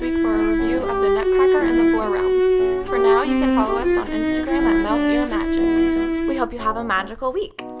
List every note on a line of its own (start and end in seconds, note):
0.00 0.81 E4
0.82 1.22 G4
1.22 1.60 F#4
1.60 2.00 E4
2.03 2.84 F#4
2.86 3.24 G4
3.24 3.65 C4
3.67 3.82 G4
3.82 4.03 F4
4.06 4.47 D#4
4.48 4.87 E4
4.87 5.28 D4
5.30 6.51 E4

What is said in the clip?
week for a review of The Nutcracker and the Four Realms. For now, you can follow us on Instagram at Mouse Ear Magic. We hope you have a magical week.